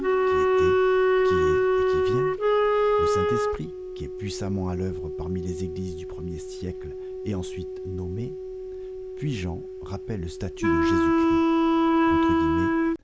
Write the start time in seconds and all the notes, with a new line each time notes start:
0.00 F#4
2.37 G#4
3.55 F#4
10.60 E4